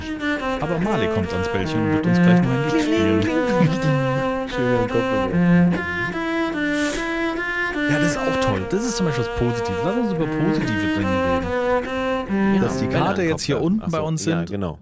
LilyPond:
\new Staff \with { instrumentName = "cello" } { \time 4/4 \tempo 4 = 147 dis'8 d'8 c'8 ais8 a4 ais4 | dis4 f4 ais4 a4 | b4 c'2 b4 | c'4 f4 f'4 e'4 |
d'4 e'4 f'4 d'4 | c'4 ais2.~ | ais4 dis4 dis'4 c'4 | b4 c'4 g4 c4 | }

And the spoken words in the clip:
Quatsch. aber Das Marley kommt ans Bällchen und wird uns gleich noch ein Lied Kling, spielen. kling, kling. Schön in den Kopf geworfen in dem Moment. Ja, das ist auch toll. Das ist zum Beispiel was Positives. Lass uns über positive Dinge reden. Ja, Dass die den jetzt hier unten Ach bei uns Ja, sind, genau.